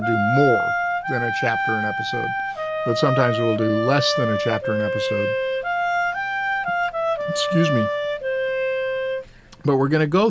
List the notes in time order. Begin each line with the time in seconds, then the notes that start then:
0.00 F5
1.02 G5
2.55 D#5
3.58 D5
4.61 C5
5.63 F5
6.13 G5
6.64 F5
6.92 E5
7.17 D5
8.20 C5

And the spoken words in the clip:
do more than a chapter an episode, but sometimes we'll do less than a chapter an episode. Excuse me. But we're going to go